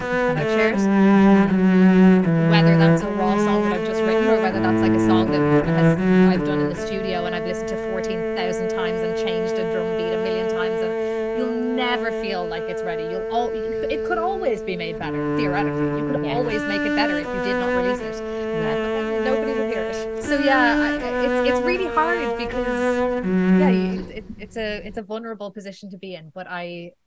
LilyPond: \new Staff \with { instrumentName = "cello" } { \time 4/4 \tempo 4 = 80 b8 a8 g4 fis4 e4 | gis4 a4 a,4 d8 e8 | fis8 d8 a2.~ | a1~ |
a1 | d2 d'4 b4 | a2. d'4 | b4 ais4 b4 fis4 | }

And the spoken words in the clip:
that. I've shared. Mm-hmm. Um whether that's a raw song that I've just written or whether that's like a song that has I've done in the studio and I've listened to 14,000 times and changed a drum beat a million times and you'll never feel like it's ready you'll all it could always be made better theoretically you could yeah. always make it better if you did not release it yeah. Um, but then nobody will hear it so yeah I, it's it's really hard because yeah it, it, it's a it's a vulnerable position to be in but I